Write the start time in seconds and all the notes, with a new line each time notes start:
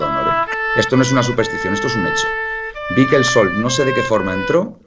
0.00 E4
0.46 A4
0.91 B4
1.37 A4
2.74 D5
3.66 C5
4.12 B4